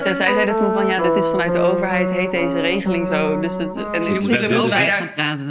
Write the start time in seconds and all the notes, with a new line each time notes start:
0.00 C#4
0.25 B3
0.47 A3
0.96 E3
1.45 F3
1.88 F#3
2.33 C#3
2.84 F#3
3.74 G#3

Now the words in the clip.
zij, zij zeiden toen van ja, dit is vanuit de overheid, heet deze regeling zo. Dus het, en Jullie het- moeten met de overheid gaan praten.